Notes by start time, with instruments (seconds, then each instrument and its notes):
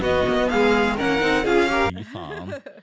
0.00 cello B3, viola B3, violin F#4 D#5
0.28 cello A#3
0.37 cello B3
0.49 cello G#3, violin G#4 F5
0.96 cello A#3, viola C#4, violin A#4 F#5
1.19 cello C4, viola D#4
1.43 cello C#4, viola F4, violin G#4 F5
1.68 viola G4, violin A#4